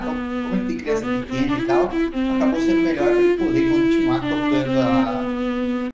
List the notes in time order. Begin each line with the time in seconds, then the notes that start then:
0.00 B3
0.85 A3
1.03 B3
1.29 C4
1.49 D4
1.58 E4
1.66 F4
1.92 E4
2.12 C4
2.54 E4
2.99 F4
3.37 E4
4.21 D4
4.65 C4
5.06 B3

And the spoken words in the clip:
Então, como ele tem criança pequena e tal, acabou sendo melhor para ele poder continuar tocando a,